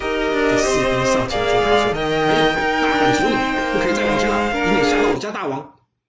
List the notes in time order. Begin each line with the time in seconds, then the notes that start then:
0.00 D#4 G4 A#4 D#5
0.33 D4
0.63 C4 C5
1.29 A#3 G#4 D5 F5
1.63 G#3
1.92 D#3 A#4 D#5 G5
2.55 D#4 A#4
2.91 D4
3.22 C4 C5
3.58 A#3
3.86 G#3 F5
4.51 A#3 D4 A#4
4.83 G#4